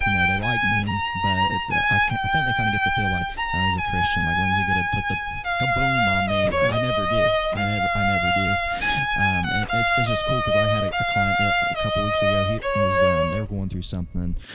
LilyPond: \new Staff \with { instrumentName = "violin" } { \time 4/4 \tempo 4 = 143 g''4 gis''4 ais''2 | gis''4 g''2. | ais''4 gis''2.~ | gis''4 f''2 dis''8 cis''8 |
dis''2 f''2~ | f''4 gis''4. fis''8 f''4 | dis''2 f''2 | dis''2 cis''2 | }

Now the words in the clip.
you know they like me, but I, I think they kind of get the feel like, oh, he's a Christian. Like, when's he going to put the kaboom on me? Right. I never do. I never, I never do. Um, and it's, it's just cool because I had a, a client a couple weeks ago. He is um, they were going through something